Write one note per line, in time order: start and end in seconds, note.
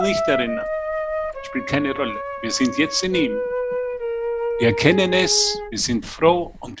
0.00 0.44 E5
0.45 1.33 D#5
1.34 3.10 C#5
3.10 3.99 B4
3.99 4.85 A#4
4.85 5.73 G#4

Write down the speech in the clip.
nicht erinnern, spielt keine Rolle. Wir sind jetzt in ihm. Wir erkennen es, wir sind froh und